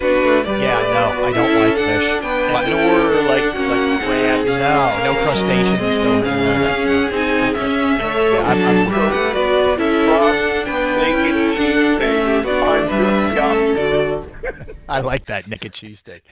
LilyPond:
<<
  \new Staff \with { instrumentName = "violin" } { \time 4/4 \tempo 4 = 135 b'4 d''2 e''4 | fis''4 g''2 fis''4~ | fis''2 f''2 | dis''2 f''4. fis''8 |
gis''4 e''2 a''4 | e''8 fis''8 d''4 e''4 fis''4 | g''2 fis''4 e''4 | d''4 e''2 d''4 | }
  \new Staff \with { instrumentName = "violin" } { \time 4/4 fis'4 b'2 a'4~ | a'4 b'4 a'2 | fis'4 gis'2 ais'4~ | ais'4 gis'2.~ |
gis'2 cis''4 a'4 | b'2 a'2 | b'4. a'2 g'8 | fis'4 b'4 a'2 | }
  \new Staff \with { instrumentName = "viola" } { \time 4/4 d'4 g'4. fis'8 e'4 | d'2 e'4 d'4 | cis'4 dis'4 cis'2~ | cis'4 c'4 cis'2 |
dis'4 cis'4 a'4 d'4 | g'4 fis'4 e'4 d'4~ | d'4 e'4 d'4 cis'4 | d'2 cis'4 fis'4 | }
  \new Staff \with { instrumentName = "cello" } { \time 4/4 b8 a8 g8 a8 b4 cis'4 | d'4 b4 cis'4 d'4 | ais4 c'4 cis'4 ais4 | fis4 gis4 cis4 cis'4 |
c'4 cis'4 a4 fis4 | g8 a8 b4 cis'4 d'4 | b4 cis'4 d'4 a4 | b8 a8 g4 a4 d4 | }
>>